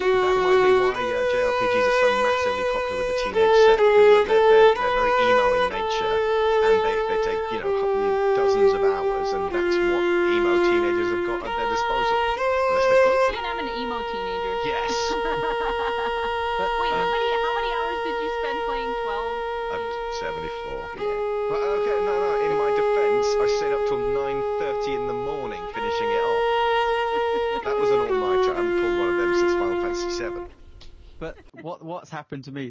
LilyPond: \new Staff \with { instrumentName = "violin" } { \time 4/4 \tempo 4 = 63 fis'4 b'2~ b'8 a'8 | gis'8 a'8 b'4 a'2 | g'2 f'2 | ais'4 c''4 ais'2~ |
ais'1~ | ais'2 gis'2~ | gis'2. ais'4~ | ais'4 gis'8 fis'8 f'2 | }